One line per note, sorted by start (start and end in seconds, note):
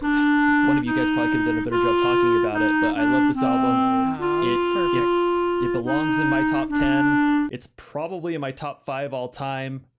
0.01 0.84 D4
0.84 1.67 D#4
1.69 2.52 F4
2.52 2.93 D#4
2.94 3.33 D4
3.33 4.17 C4
4.19 5.83 F4
5.83 6.67 D#4
6.67 7.49 D4